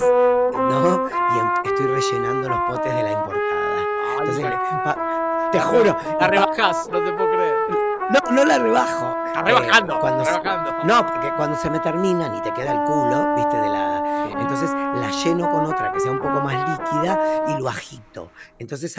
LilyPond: \new Staff \with { instrumentName = "trombone" } { \time 4/4 \tempo 4 = 109 b4 c'4 f'4 g'4~ | g'8 f'8 dis'4 gis'2 | fis'4 e'2 dis'4 | e'8 gis'8 a'4 gis'8 fis'8 e'4~ |
e'2 dis'4 e'4~ | e'2. d'4~ | d'2 cis'2 | d'8 fis'8 g'8 cis'8 fis'8 e'8 dis'4 | }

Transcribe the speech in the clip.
eh, ¿No? Y em- estoy rellenando los potes de la importada. Ay, Entonces, te la juro. La rebajás, no te puedo creer. no, no la rebajo. Está Eh, rebajando, cuando está se- rebajando. no, porque cuando se me terminan y te queda el culo, viste, de la. Sí. Entonces la lleno con otra que sea un poco más líquida y lo agito. Entonces